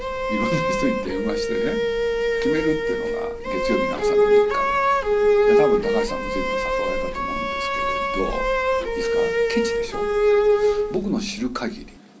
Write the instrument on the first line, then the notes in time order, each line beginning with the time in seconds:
viola
0.00 C5
1.08 A#4
3.44 C5
3.98 G#4
4.50 C#5
5.02 G#4
5.83 A#4
6.07 C5
7.14 C#5
8.31 C5
8.84 A#4
9.91 G#4